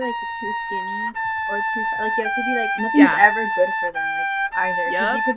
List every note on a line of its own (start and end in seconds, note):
0.00 1.12 A#5
1.14 2.24 A5
2.24 2.78 G5
2.78 3.90 A5
3.93 4.49 G5
4.51 5.35 A5